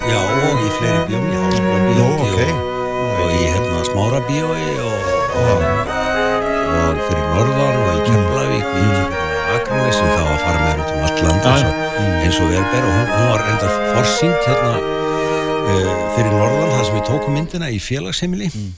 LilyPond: <<
  \new Staff \with { instrumentName = "violin" } { \time 4/4 \tempo 4 = 110 fis''4 dis''4 cis''2 | dis''1~ | dis''8. cis''4 dis''8 e''8 fis''4 e''16~ | e''8. dis''2. f''16~ |
f''8. g''4 gis''4 f''4 g''16~ | g''2. gis''4~ | gis''8 g''8 f''2 dis''4~ | dis''4 c''2. | }
  \new Staff \with { instrumentName = "flute" } { \time 4/4 b'2 ais'2 | b'1~ | b'8. cis''4 b'8 cis''8 dis''4~ dis''16~ | dis''16 cis''8 c''2. cis''16~ |
cis''4.~ cis''16 c''4 ais'4~ ais'16~ | ais'1 | dis''2 d''4 ais'4~ | ais'4 gis'2. | }
  \new Staff \with { instrumentName = "trombone" } { \time 4/4 dis'8 e'8 fis'2.~ | fis'1~ | fis'2~ fis'16 e'8 dis'8 gis'8.~ | gis'1~ |
gis'8. ais'4 dis'4 d'4 dis'16~ | dis'2. f'4 | dis'4 c''4 ais'8 gis'8 g'4~ | g'4 dis'2. | }
  \new Staff \with { instrumentName = "cello" } { \time 4/4 b,8 cis8 dis8 e8 fis2 | b,2.~ b,8. b16~ | b8. ais4 b4 c'4 cis'16~ | cis'8. gis2. cis'16~ |
cis'8. ais4 gis4 ais4 dis16~ | dis2 dis'4 d'4 | c'8 ais8 gis4 ais4 dis4~ | dis4 gis2. | }
>>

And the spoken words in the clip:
Já, og í fleiri bíóm, í háskóla bíói ok. og, í hérna, smára bíói og, og, eh, og fyrir Norðan og í Keflavík og ég veit ekki hvað það er á Akranes en þá að fara með henn út um allt land eins og, eins og verber og hún, hún var reyndar forsýnd hérna Uh, fyrir norðan, þar sem við tókum myndina í félagsheimili